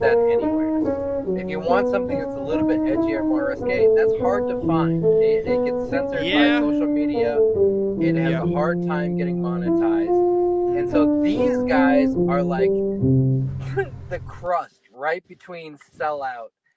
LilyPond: \new Staff \with { instrumentName = "tuba" } { \time 4/4 \tempo 4 = 143 ais4 dis'4 cis'4 fis4 | b4 cis'4 dis'4 e'8 dis'8 | cis'8 b8 a4 b4 e4 | a4 b4 cis'4 d'4~ |
d'4 ais8 a8 g4 e4 | f2. e'4 | f'2 d'4 b4 | c'4 f4 g4 c4 | }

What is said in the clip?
that anywhere. If you want something that's a little bit edgier, more risque, that's hard to find. It, it gets censored Yeah. by social media. It has Yeah. a hard time getting monetized. And Mhm. so these guys are like the crust right between sellout